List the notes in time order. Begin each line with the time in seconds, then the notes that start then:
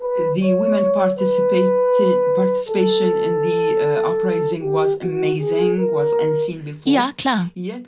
0.00 B4
0.41 C#5
1.17 B4
2.66 A4
4.60 G4
5.00 F#4
5.39 G#4
5.77 A#4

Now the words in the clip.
the women participation in the uh, uprising was amazing, was unseen before. Ja, klar.